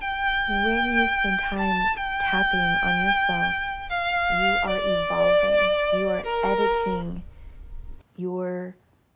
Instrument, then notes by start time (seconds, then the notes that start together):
violin
0.00 G5
1.58 A5
1.97 G5
3.89 F5
4.67 D5
6.23 A#4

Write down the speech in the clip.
when you spend time tapping on yourself, you are evolving, you are editing your